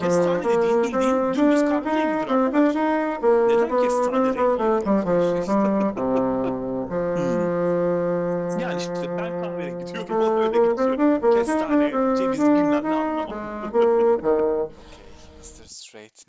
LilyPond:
\new Staff \with { instrumentName = "bassoon" } { \time 4/4 \tempo 4 = 131 f4 ais4 c'4 d'4 | dis'4 c'8 d'8 dis'4 ais4 | b4 c'8 b8 a8 g8 f4 | g4 c2 f4~ |
f1~ | f2 a4 ais8 c'8 | d'8 ais8 dis'8 d'8 c'4 d'4 | dis'4 gis4 ais4 dis4 | }